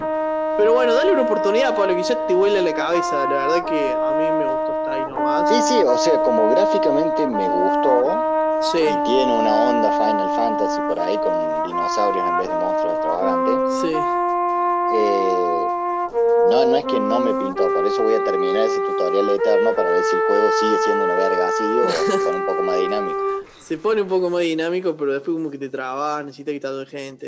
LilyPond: \new Staff \with { instrumentName = "trombone" } { \time 4/4 \tempo 4 = 82 dis'1 | f'4 dis'2 d'4 | dis'2 d'4 dis'4 | d'2. dis'4 |
f'4 dis'4 c'4 f'4~ | f'2 ais4 c'4 | g'2~ g'8 ais'8 a'4~ | a'2 g'2 | }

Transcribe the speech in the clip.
pero bueno, dale una oportunidad, Pablo, que ya te huele la cabeza. La verdad que a mí me gustó, está ahí nomás. Sí, sí, o sea, como gráficamente me gustó y Sí, tiene una onda Final Fantasy por ahí con dinosaurios en vez de monstruos extravagantes. sí. eh, no, no es que no me pintó, por eso voy a terminar ese tutorial eterno para ver si el juego sigue siendo una verga así o se pone un poco más dinámico. Se pone un poco más dinámico, pero después como que te trabas, necesitas quitar gente,